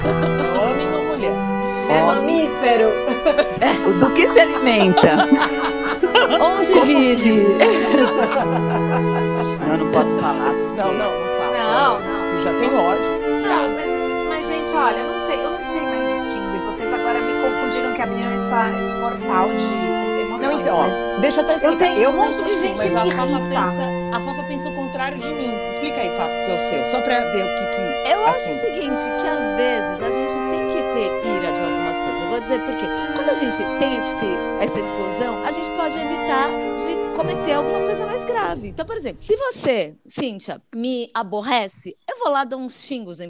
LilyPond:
<<
  \new Staff \with { instrumentName = "violin" } { \time 4/4 \tempo 4 = 50 e''4 b'4 d''4 e''4 | fis''4 e''4 cis''4 b'4 | a'4 d''4 e''4 f''4 | g''2 f''4 e''4 |
f''4 g''2 a''4~ | a''4 f''2. | g''4 dis''4 f''4 g''4~ | g''4 f''2 dis''4 | }
  \new Staff \with { instrumentName = "violin" } { \time 4/4 g'8 a'8 b'2 a'4~ | a'4 gis'4 a'4 gis'4 | e'4 b'4 a'2 | d''4 c''8 ais'8 a'4 g'4 |
a'4 d''4 c''2~ | c''4 d''2.~ | d''4 c''4. ais'4. | c''2 ais'8 gis'8 g'4 | }
  \new Staff \with { instrumentName = "saxophone" } { \time 4/4 b4 g'4 fis'4 e'4 | d'8 cis'8 b4 cis'8 d'8 e'4 | cis'4 fis'4 e'4 d'8 f'8~ | f'4 e'4 f'4 ais4 |
c'8 f'4. e'4 f'4~ | f'1 | d'4 g'4 f'4 dis'4~ | dis'2 d'4 ais4 | }
  \new Staff \with { instrumentName = "double bass" } { \time 4/4 e8 fis8 g8 a8 b4 cis'4 | d'4 e'4 a4 e4 | a4 b4 cis'4 d'8 c'8 | ais4 c'4 d'4 g4 |
a4 ais4 c'4 f4~ | f4 ais2. | b4 c'4 d'4 dis'8 d'8 | c'8 ais8 gis4 ais4 dis4 | }
>>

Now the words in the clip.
É homem ou mulher? é Homem. mamífero? do que se alimenta? Onde Como vive? Não, não posso falar. Porque... Não, não, não fala. Não, não. Que já tem Ok. Não, mas, mas, gente, olha, eu não sei, eu não sei mais distinguir. Vocês agora me confundiram que abriram essa, esse portal de emoções, Não, então, ó, mas deixa eu até explicar. tenho- Eu, um monte penso de assim, gente mas me a irrita. pensa, a Fafa pensa o contrário de mim. Explica aí, Fafa, que é o seu, só pra ver o que que... Eu acho Assim. o seguinte, que às vezes a gente tem que ter ira de algumas coisas. Eu vou dizer por quê. Quando a gente tem esse, essa explosão, a gente pode evitar de cometer alguma coisa mais grave. Então, por exemplo, se você, Cíntia, me aborrece, eu vou lá dar uns xingos em